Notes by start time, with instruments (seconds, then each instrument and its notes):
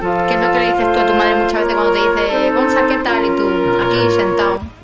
0.00 bassoon F3, clarinet F4, oboe A4, flute F5
0.77 bassoon A3, oboe C5
1.54 bassoon A#3, oboe A#4, flute C#5
2.28 bassoon C4, clarinet D#4, oboe A4, flute C5
3.04 bassoon C#4, clarinet F4, flute A#4, oboe A#4
3.81 bassoon A#3, flute C#5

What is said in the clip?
¿Qué es lo que le dices tú a tu madre muchas veces cuando te dice, Gonza, ¿qué tal? Y tú, Ah, aquí no. sentado.